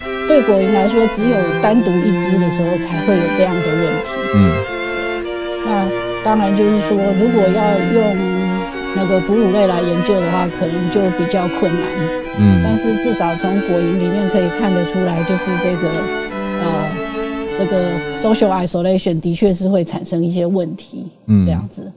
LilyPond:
<<
  \new Staff \with { instrumentName = "violin" } { \time 4/4 \tempo 4 = 103 e''4 f''4 g''4 a''4~ | a''4 g''4 f''4 e''4 | f''4 d''2 dis''4 | f''2. fis''4 |
dis''4. e''8 fis''2~ | fis''4 g''2. | fis''2 g''4 fis''4 | e''2 fis''2 | }
  \new Staff \with { instrumentName = "violin" } { \time 4/4 g'4 a'8 b'8 c''2~ | c''4 b'4 c''2~ | c''4 ais'2. | a'2 ais'4 fis'4~ |
fis'4 b'8 ais'8 b'2~ | b'2. a'4~ | a'2 b'4 fis'4 | b'4 a'2. | }
  \new Staff \with { instrumentName = "viola" } { \time 4/4 c'2 g'4 f'4~ | f'8 e'8 d'4 a'4 g'4 | f'2. dis'4 | c'2 cis'2 |
b8 ais8 b8 cis'8 dis'4. e'8 | fis'8 dis'8 e'2. | d'1~ | d'4 cis'4 d'4 cis'4 | }
  \new Staff \with { instrumentName = "cello" } { \time 4/4 c'8 b8 a4 e4 f4~ | f4 g4 a8 b8 c'8 ais8 | a4 ais4 ais,4 dis4 | f2 ais2 |
b2 b,4 b8 cis'8 | dis'8 b8 e'2 cis'4 | d'2 b4 a4 | g4 a4 d2 | }
>>